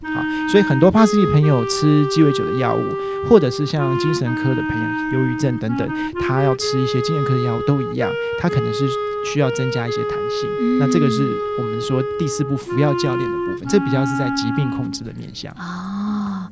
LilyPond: \new Staff \with { instrumentName = "clarinet" } { \time 4/4 \tempo 4 = 128 dis'2 gis'4 g'4~ | g'1 | f'4 dis'2. | cis'8 dis'8 f'8 g'8 gis'2~ |
gis'4 ais'4 gis'2 | ais'4 gis'2.~ | gis'2. f'4~ | f'4 cis'2. | }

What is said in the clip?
好，所以很多帕斯蒂朋友吃鸡尾酒的药物，或者是像精神科的朋友，忧郁症等等，他要吃一些精神科的药物都一样，他可能是需要增加一些弹性。嗯、那这个是我们说第四步服药教练的部分，这比较是在疾病控制的面向。啊、哦，